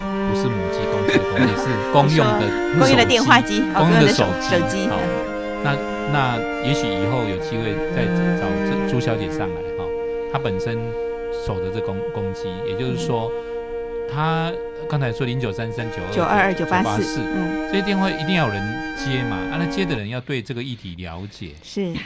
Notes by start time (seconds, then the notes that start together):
0.00 G3 G4 A#4 D5
0.53 A3
1.07 A#3
1.60 C4
2.09 D4 F4 F5
3.14 D#4 G5
3.20 D#4
3.70 D4
4.19 C4 C5
4.72 A#3
5.24 G#3 F5
6.31 A#3 D4 A#4
7.36 D#3 D#4 G5
7.88 F3
8.39 G3
8.93 D#3
9.45 A#3 D4 F5
15.78 D#4 G5
18.94 A#3 C#4